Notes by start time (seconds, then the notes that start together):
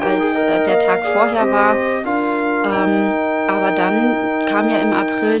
0.00 D#4 G4 A#4 G5
0.19 G#4
0.32 A#4 D#5
0.67 A#3 F5
1.02 G#4 D5
1.35 C4 G4 C5 D#5
2.03 D4 F4 A#4 F5
2.70 D#4 G5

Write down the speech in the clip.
als äh, der Tag vorher war. Ähm, aber dann kam ja im April